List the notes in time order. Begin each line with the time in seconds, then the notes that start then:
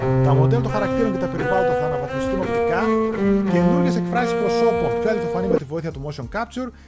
0.00 C3
0.68 C4
1.41 B3
2.08 C4
2.44 A#3
2.79 A3
3.16 G3
3.48 F3
4.18 A#3